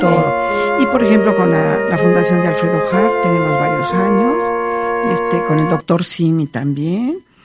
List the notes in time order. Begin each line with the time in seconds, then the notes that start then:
0.00 A#3 F4 C#5 F5
0.48 G#3
0.95 G3 A#4 D#5
1.95 G#3 G#4 C5
2.91 A3 F4 F5
3.89 A#3 A#4 C#5